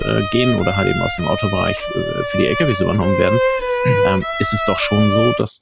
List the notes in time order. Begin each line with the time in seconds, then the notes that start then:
0.00 D#5
0.60 F5
1.18 D#5
1.79 D5
3.01 C5
3.60 B4
4.20 E5
4.80 D5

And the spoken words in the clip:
äh, gehen oder halt eben aus dem Autobereich für, für die LKWs übernommen werden, mhm. ähm, ist es doch schon so, dass